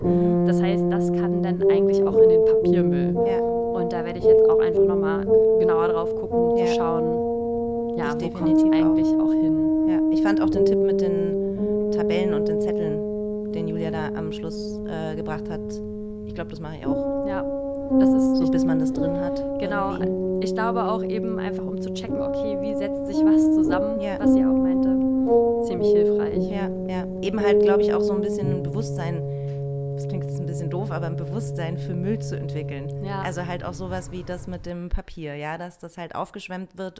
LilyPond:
\new Staff \with { instrumentName = "tuba" } { \time 4/4 \tempo 4 = 57 f4. g8 a8 f8 ais4 | a8 g8 a4 ais2 | dis'2 g4 gis4~ | gis1 |
cis'4 c'4 cis'4 fis4~ | fis4 cis'4 dis'8 cis'8 c'4 | ais8 gis8 fis4 gis4 cis4~ | cis1 | }